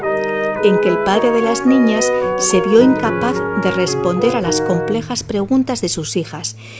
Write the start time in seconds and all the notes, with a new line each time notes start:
0.00 G3 D#4 A#4 D#5
0.55 G#3 G#4 B4
0.84 E4
1.09 A#3 D#4 F#4 C#5
1.41 C#4
1.65 B3 D#5
1.94 B3
2.21 F#3 C#5
2.50 A#3
2.75 D#3 D#4 B4
3.03 F3 C#4 G#4
3.32 F#3 A#4
3.61 F#4
3.87 C#3 G#4
4.13 B3 F4
4.41 D#3 A#3 D#4 F#4